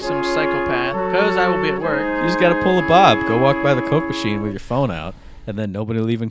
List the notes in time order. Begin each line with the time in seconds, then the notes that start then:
0.00 C#3 F4 G#4 C#5
0.92 F#3 F#4 A4
1.80 G#3 D#4 G#4 C5
2.73 C#3 E4 C#5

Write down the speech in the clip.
some psychopath because I will be at work. You just got to pull a bob. Go walk by the Coke machine with your phone out, and then nobody will even